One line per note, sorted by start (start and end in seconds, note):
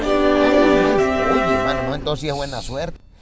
0.00 0.99 B3
0.00 0.97 D4
0.00 1.96 G4
0.00 0.98 D5
0.97 1.94 C4
0.97 1.96 C4
0.97 1.94 E5